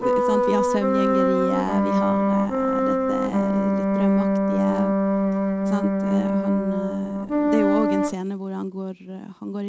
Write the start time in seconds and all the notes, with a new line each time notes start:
0.00 B3
0.80 C4
1.67 G3
2.48 C4
3.30 G3
7.28 D4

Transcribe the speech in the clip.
Vi har søvngjengeriet, vi har eh, dette litt drømmeaktige. Sant? Eh, han, eh, det er jo òg en scene hvor han går, eh, han går